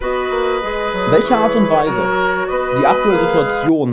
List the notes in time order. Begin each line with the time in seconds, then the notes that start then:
0.00 B3 F#4 B4 D#5
0.30 A#3
0.61 G#3 G#4
0.92 F#3
1.22 E3 C#5
1.85 F#3 F#4 A#4
2.48 B3 B4 D#5
3.09 A#3 G#4 F5
3.41 G#3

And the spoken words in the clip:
welche Art und Weise die aktuelle Situation,